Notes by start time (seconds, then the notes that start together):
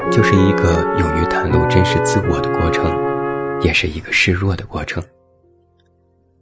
0.00 F3 C#4 G#4 C#5
0.36 B4
0.73 F#3 A4
1.10 F#4
1.49 B2 D4 B4
1.86 G#4
2.22 C#3 C#4 F4 G#4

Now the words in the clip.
就是一个勇于袒露真实自我的过程，也是一个示弱的过程。